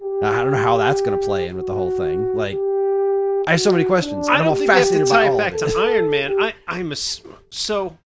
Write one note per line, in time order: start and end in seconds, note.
0.00 1.50 G4
1.50 2.48 F#4
2.48 3.48 G4
3.49 3.99 F#4
4.00 4.45 D4
4.45 5.45 G4
5.51 6.26 A4
6.26 6.51 G4